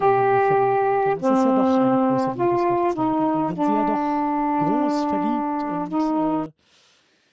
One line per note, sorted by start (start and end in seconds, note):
0.00 1.17 G4
1.19 2.35 C4
2.35 2.94 F4
2.94 3.52 D#4
3.53 5.88 D4
5.88 6.46 D#4